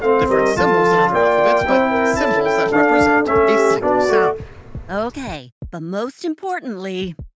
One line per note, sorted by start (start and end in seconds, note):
0.00 0.28 A3
0.00 0.55 C4
0.00 0.29 C5
0.00 0.27 F5
0.29 0.56 G3
0.29 0.56 A#4
0.29 0.56 D#5
0.55 1.11 F3
0.55 1.63 F4
0.55 1.10 A4
0.55 1.10 A5
1.12 1.66 A#3
1.12 1.66 D5
1.12 2.15 G5
1.66 2.16 C4
1.66 2.71 E4
1.66 1.91 C5
1.91 2.18 A#4
2.15 2.70 C#4
2.15 3.53 A4
2.15 2.42 A5
2.44 2.71 G5
2.71 3.25 D4
2.71 3.26 D4
2.71 3.25 F5
3.26 3.81 A3
3.26 3.80 C#4
3.26 3.80 E5
3.53 3.80 G4
3.80 4.08 B3
3.80 4.08 D4
3.80 4.34 F#4
3.80 4.36 D5
4.08 4.35 A3
4.08 4.35 F#4